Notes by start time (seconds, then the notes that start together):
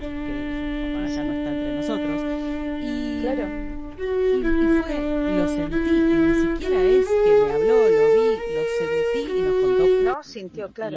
0.00 D4
3.97 F#4
4.42 E4
4.86 D4
5.71 E4
6.63 F#4
7.05 G#4
7.50 A4
8.37 A#4
9.26 F#4